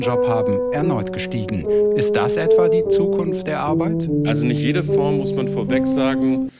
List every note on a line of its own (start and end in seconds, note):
0.01 0.80 B3
0.80 1.61 F#3
1.63 2.44 G#3
2.44 2.84 A3
2.85 3.24 G3
3.24 3.65 F#3
3.67 4.05 E3
4.05 4.86 D3
4.86 5.68 G3
5.68 6.49 C4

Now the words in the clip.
Job haben, erneut gestiegen. Ist das etwa die Zukunft der Arbeit? Also nicht jede Form, muss man vorweg sagen,